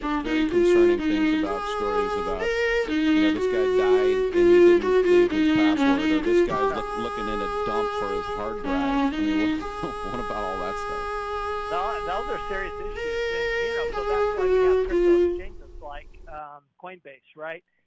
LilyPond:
\new Staff \with { instrumentName = "viola" } { \time 4/4 \tempo 4 = 125 d'8 dis'8 f'4 dis'4 gis'4~ | gis'4 ais'4 dis'4 fis'4~ | fis'4 f'4 fis'8 f'8 dis'4 | cis'8 dis'8 f'8 g'8 gis'2~ |
gis'2 cis'4 dis'4 | gis'1~ | gis'2. ais'4~ | ais'4 gis'4 fis'4 f'4 | }